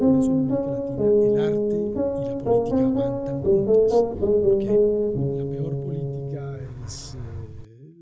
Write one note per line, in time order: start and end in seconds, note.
0.00 0.49 C4
0.49 0.98 C#4
0.98 1.95 G#3
1.95 2.44 C#4
2.46 2.70 A#3
2.70 2.94 C4
2.94 3.43 C#4
3.44 3.66 G3
3.66 3.91 A3
3.91 4.15 A#3
4.21 4.42 G#3
4.42 4.67 G3
4.67 5.15 G#3
5.15 6.62 C#3